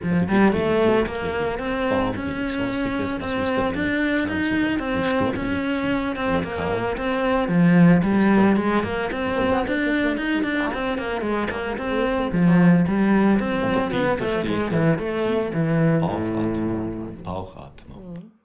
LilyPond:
\new Staff \with { instrumentName = "cello" } { \time 4/4 \tempo 4 = 112 f8 g8 a4 ais4 c'4 | cis'2 c'4 d'4 | dis'4 c'4 cis'4. c'8 | ais4 c'4 f4 g4 |
gis8 ais8 c'4 d'4 dis'8 d'8 | c'8 ais8 gis8 ais8 c'4 f4 | g4 c'4 b8 a8 gis8 e8 | a4 e4 a,2 | }